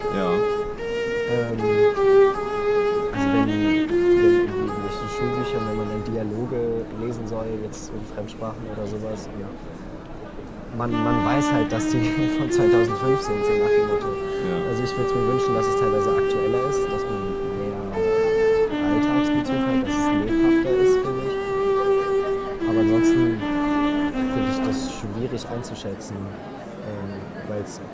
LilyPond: \new Staff \with { instrumentName = "viola" } { \time 4/4 \tempo 4 = 77 gis'4 ais'4 gis'8 g'8 gis'4 | cis'8 dis'8 f'8. fis'16 gis'2 | dis'1~ | dis'2 d'4 dis'4 |
f'8 g'8 gis'4 g'2~ | g'2. a'4 | d'4 c'8 d'8 e'8 fis'8 g'4~ | g'4 e'4 d'4 c'4 | }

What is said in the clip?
Ja. Ähm, also wenn, wenn irgendwie in welchen Schulbüchern, wenn man dann Dialoge lesen soll, jetzt in Fremdsprachen oder sowas, und man, man weiß halt, dass die von 2005 sind, so nach dem Motto. Ja. Also ich würde es mir wünschen, dass es teilweise aktueller ist, dass man mehr Alltagsbezug hat, dass es lebhafter ist, finde ich. Aber ansonsten finde ich das schwierig einzuschätzen, ähm, weil